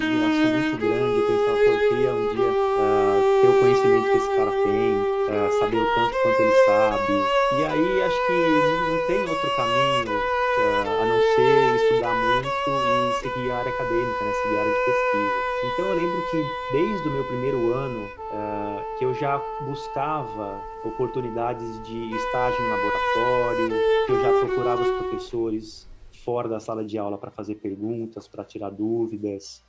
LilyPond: \new Staff \with { instrumentName = "violin" } { \time 4/4 \tempo 4 = 76 dis'4 gis'2 g'4~ | g'2~ g'8. gis'8 ais'8 c''16~ | c''8. cis''4 b'2 cis''16~ | cis''8. b'4 a'4. b'8 cis''16~ |
cis''8. b'2.~ b'16~ | b'2. a'4~ | a'1 | b'2 a'8 g'8 fis'4 | }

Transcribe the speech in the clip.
admiração muito grande. Eu pensava, pô, eu queria um dia uh, ter o conhecimento que esse cara tem, uh, saber o tanto quanto ele sabe. E aí acho que não, não tem outro caminho Uh, a não ser estudar muito e seguir a área acadêmica, né, seguir a área de pesquisa. Então eu lembro que desde o meu primeiro ano uh, que eu já buscava oportunidades de estágio em laboratório, que eu já procurava os professores fora da sala de aula para fazer perguntas, para tirar dúvidas.